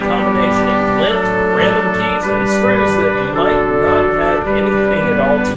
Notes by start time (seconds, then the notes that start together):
0.00 G3 B3 D4 G4
1.08 F#3 A3 A4
2.22 G3 B4
3.30 D3 F#3 A4
4.44 G3 B4
5.01 B3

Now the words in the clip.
combination of lint random keys and screws that might not have anything at all to